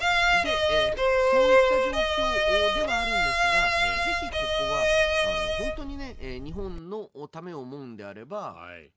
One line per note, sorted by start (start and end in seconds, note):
0.00 0.45 F5
0.45 0.93 D#5
0.97 1.92 C5
1.92 2.87 D#5
2.87 4.31 F5
4.32 5.76 D#5